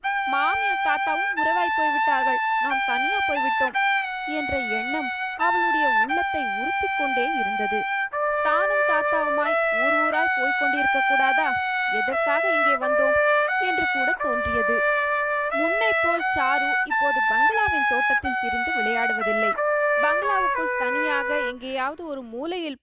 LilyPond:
\new Staff \with { instrumentName = "trumpet" } { \time 4/4 \tempo 4 = 89 g''2 a''2 | g''4 a''8 g''8 fis''2 | a''4 g''2. | d''2 e''4 fis''4 |
g''4 fis''4 e''4 d''4 | fis''4 d''2 e''4 | fis''4 a''4 gis''4 fis''4~ | fis''8 e''8 d''4 cis''8 b'4. | }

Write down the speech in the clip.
மாமியும் தாத்தாவும் உறவாய் போய்விட்டார்கள். நாம் தனியா போய்விட்டோம் என்ற எண்ணம் அவளுடைய உள்ளத்தை உறுத்தி கொண்டே இருந்தது. தானும் தாத்தாவுமாய் ஊர் ஊராய் போய்க் கொண்டிருக்க கூடாதா? எதற்காக இங்கே வந்தோம்? என்று கூட தோன்றியது. முன்னை போல் சாரு இப்போது பங்களாவின் தோட்டத்தில் திரிந்து விளையாடுவதில்லை. பங்களாவுக்குள் தனியாக எங்கேயாவது ஒரு மூலையில்